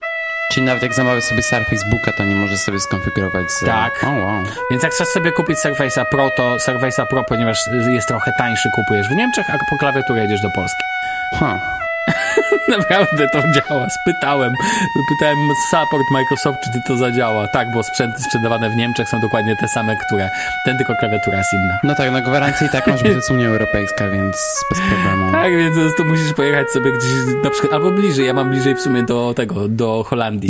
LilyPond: \new Staff \with { instrumentName = "trumpet" } { \time 4/4 \tempo 4 = 66 e''4 dis''4 e''4 cis''4~ | cis''4 b'4 dis''2 | e''4 fis''4 gis''4 fis''4~ | fis''4 e''4 dis''8 e''8 fis''4 |
ais''2 fis''2 | gis''2 fis''4 f''4 | fis''4 dis''2 cis''4 | b'4 ais'4 gis'4 fis'4 | }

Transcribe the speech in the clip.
Czyli nawet jak zamawiasz sobie Surface Booka, to nie możesz sobie skonfigurować. Z... Tak. Oh, wow. Więc jak chcesz sobie kupić Surface'a Pro, to Surface'a Pro, ponieważ jest trochę tańszy, kupujesz w Niemczech, a po klawiaturę jedziesz do Polski. Huh. Naprawdę to działa. Spytałem, pytałem support Microsoft, czy to zadziała. Tak, bo sprzęty sprzedawane w Niemczech są dokładnie te same, które ten tylko klawiatura jest inna. No tak, no gwarancji tak masz, bo to jest Unia Europejska, więc bez problemu. Tak, więc to musisz pojechać sobie gdzieś na przykład, albo bliżej. Ja mam bliżej w sumie do tego, do Holandii.